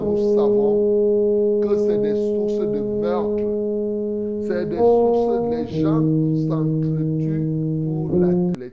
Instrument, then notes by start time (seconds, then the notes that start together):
tuba
0.00 G#3
4.76 A#3
5.70 D#3
8.11 F3